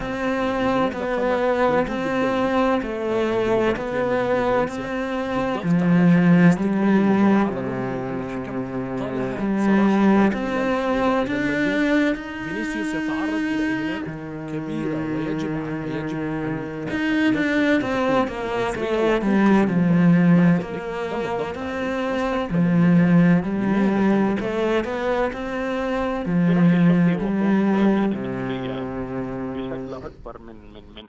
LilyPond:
\new Staff \with { instrumentName = "cello" } { \time 4/4 \tempo 4 = 64 c'4 b4 c'4 a4 | b4 c'4 f4 g4 | c2 g4 c'4 | d'4 dis'2 dis4~ |
dis2 dis'8 d'8 c'8 ais8 | a8 g8 f4 ais4 c'4 | f4 g4 a8 b8 c'4 | f4 g4 c2 | }